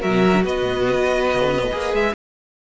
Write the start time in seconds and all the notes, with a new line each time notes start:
0.00 F#3 F#4 A#4 E5
0.44 B3 B4 D#5
1.71 A#3 G#4
1.93 G#3 E5